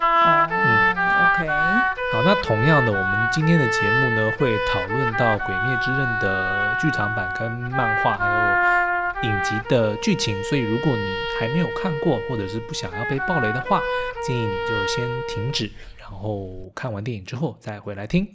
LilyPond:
\new Staff \with { instrumentName = "oboe" } { \time 4/4 \tempo 4 = 123 e'4 a'4 g'4 fis'4 | b'4 a'4 fis'4 a'4~ | a'4 b'4 a'8 g'8 fis'4~ | fis'2.~ fis'8. g'16~ |
g'8. f'2 g'4 ais'16~ | ais'1~ | ais'2~ ais'8 gis'8 fis'4 | b'4 ais'2. | }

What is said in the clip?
哦，嗯，OK，好，那同样的，我们今天的节目呢，会讨论到《鬼灭之刃》的剧场版跟漫画，还有影集的剧情，所以如果你还没有看过，或者是不想要被爆雷的话，建议你就先停止，然后看完电影之后再回来听。